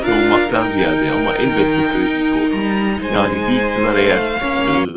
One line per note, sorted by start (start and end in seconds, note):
0.00 0.49 D4
0.00 0.49 F4
0.00 2.95 A#4
0.00 0.50 F5
0.49 4.39 D#4
0.49 1.44 D#4
0.55 2.51 G5
1.44 1.91 D#3
1.92 2.51 D#4
2.51 2.99 G3
2.51 2.98 A#5
3.00 3.89 G#3
3.00 4.39 C5
3.00 3.91 G#5
3.89 4.36 A3
3.89 4.85 F5
4.39 4.85 A#3
4.39 4.85 C#4
4.39 4.85 C#5